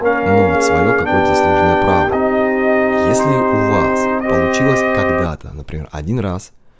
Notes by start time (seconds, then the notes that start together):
0.00 A#3 C#4 A#4 F5
0.53 G#4
1.04 B3 D4 G4 G5
2.12 C4 D#4 D#5
3.18 C5
4.20 G4 C5 D#5